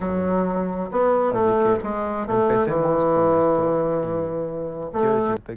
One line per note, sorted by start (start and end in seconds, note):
0.00 0.90 F#3
0.91 1.33 B3
1.33 1.77 A3
1.83 2.26 G#3
2.26 2.67 A3
2.67 4.91 E3
4.92 5.37 A3